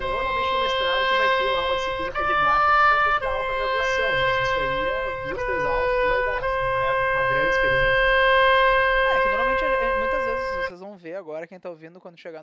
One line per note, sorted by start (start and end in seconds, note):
0.00 2.10 C5
2.14 3.20 D5
3.20 5.35 C5
5.36 6.41 B4
6.41 10.70 C5